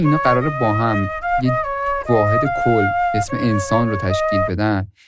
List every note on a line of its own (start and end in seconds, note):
0.04 0.40 C#5
0.40 1.21 D#5
1.21 1.42 F5
1.45 1.63 D#5
1.63 2.04 C#5
2.05 2.44 D#5
2.44 3.26 F5
3.28 4.08 C#5
4.08 4.49 D#5